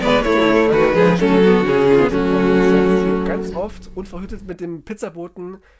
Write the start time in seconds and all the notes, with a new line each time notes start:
0.00 G#3 B3 B4 D5
0.22 A3 E4 C#5
0.71 D#3 F#4 B4
0.92 F3 G#3 G#4
1.19 F#3 A3 C#4 A4
1.42 B3 F#4
1.64 C#3 C#4 G#4
1.90 F4
1.99 B3
2.10 F#3 A3 C#4 F#4